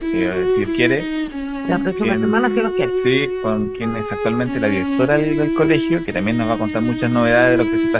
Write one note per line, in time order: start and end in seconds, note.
0.01 0.31 E4
0.31 0.63 F#4
0.66 0.97 E4
0.97 1.29 D#4
1.31 1.90 C#4
1.90 3.81 F#4
3.81 4.45 G#4
4.46 5.09 C#4
5.10 6.06 E4
6.10 7.35 D#4
7.35 7.98 E4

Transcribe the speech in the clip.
eh, si Dios quiere, La próxima quien- semana, si los quieres. sí, con quien es actualmente la directora del, del colegio, que también nos va a contar muchas novedades de lo que se está